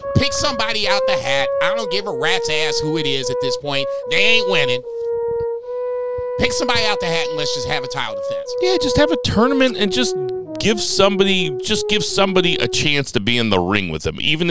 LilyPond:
\new Staff \with { instrumentName = "horn" } { \time 4/4 \tempo 4 = 149 cis''2 c''4 cis''4~ | cis''8 b'8 ais'2. | b'4 cis''4 b'2 | ais'2 b'2~ |
b'1 | cis''4 b'2 ais'4 | fis'2 dis'8 f'8 fis'4~ | fis'4 gis'4 fis'2 | }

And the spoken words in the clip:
Pick somebody out the hat. I don't give a rat's ass who it is at this point. They ain't winning. Pick somebody out the hat and let's just have a title defense. Yeah, just have a tournament and just give somebody just give somebody a chance to be in the ring with them, even